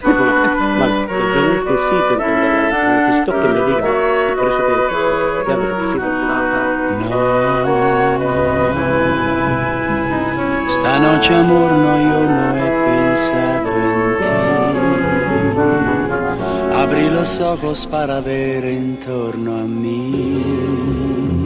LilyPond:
<<
  \new Staff \with { instrumentName = "flute" } { \time 4/4 \tempo 4 = 110 b'2 cis''4 d''4 | e''4 fis''4 e''2 | dis''4 cis''2 b'4~ | b'4 dis''4 fis''4 dis''4 |
gis''1 | fis''2. e''4~ | e''4 cis''4 d''4 cis''8 b'8 | a'4 gis'4 fis'2 | }
  \new Staff \with { instrumentName = "oboe" } { \time 4/4 fis'4 b'4 ais'4 b'4 | a'2 ais'8 b'8 cis''4 | b'2 ais'4 fis'4~ | fis'4 b'4 cis''4 b'4~ |
b'2. cis''4~ | cis''4 b'4. a'8 gis'4~ | gis'4 a'2 gis'4~ | gis'8 fis'4 f'8 cis'2 | }
  \new Staff \with { instrumentName = "clarinet" } { \time 4/4 d'2 fis'2 | e'4 d'4 g'4 fis'4~ | fis'4 gis'4 fis'8 e'8 dis'4~ | dis'4 fis'2. |
e'1~ | e'2 dis'4 e'4~ | e'2 a8 b8 cis'4~ | cis'8 d'4 cis'16 b16 a2 | }
  \new Staff \with { instrumentName = "bassoon" } { \time 4/4 b4 g4 fis4 b4 | cis'4 d'4 cis'8 b8 ais4 | b4 e4 fis4 b,4~ | b,4 b4 ais4 b4 |
e4 e'4. dis'8 cis'8 b8 | a4 b4 b,4 e4~ | e4 a4 fis4 f4 | fis8 d8 b,8 cis8 fis,2 | }
>>